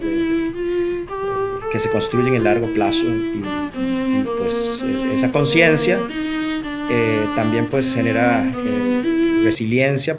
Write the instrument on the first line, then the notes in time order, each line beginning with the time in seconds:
viola
0.01 E4
0.54 F4
1.08 G4
1.61 A4
2.11 G4
2.40 F4
2.62 E4
3.43 D4
3.74 C4
4.24 A#3
4.78 C4
5.33 A#3
6.09 D#4
6.63 D4
7.72 C4
8.52 B3
9.03 E4